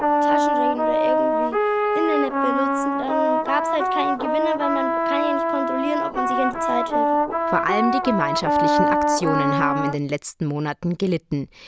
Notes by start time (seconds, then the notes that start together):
0.00 D4
0.77 D#4
1.52 G#4
2.29 C#4
3.07 D#4
3.45 E4
3.79 F#4
4.23 D#4
4.59 E4
6.15 F#4
6.54 E4
6.90 D4
7.31 E4
7.67 F#4
8.03 E4
8.44 D4
9.23 C#4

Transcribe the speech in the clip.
Taschenrechner oder irgendwie Internet benutzen. Dann gab es halt keinen Gewinner, weil man kann ja nicht kontrollieren, ob man sich an die Zeit hält. Vor allem die gemeinschaftlichen Aktionen haben in den letzten Monaten gelitten.